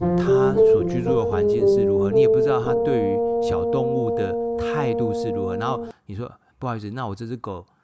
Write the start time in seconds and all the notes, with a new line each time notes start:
0.00 F3
0.26 G3
0.54 A3
0.78 F3
1.06 A#3
1.31 G#3
1.59 G3
2.11 A3
2.65 A#3